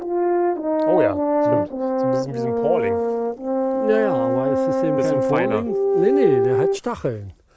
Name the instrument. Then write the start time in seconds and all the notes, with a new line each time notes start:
horn
0.00 F4
0.56 D#4
1.11 D4
1.70 C4
2.27 A#3
3.36 C4
5.66 G4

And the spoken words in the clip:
Oh ja, stimmt. So ein bisschen wie so ein Porling. Ja, ja, aber es ist eben Bisschen kein feiner. Nee, nee, der hat Stacheln.